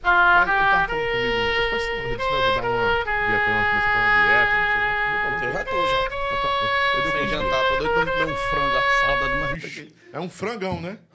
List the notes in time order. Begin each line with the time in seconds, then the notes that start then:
0.04 F4
0.45 G4
0.87 A#4
2.18 C5
2.62 A#4
3.05 G#4
5.66 C5
6.10 C#5
7.38 C5
7.83 A#4
8.06 C5
8.26 C#5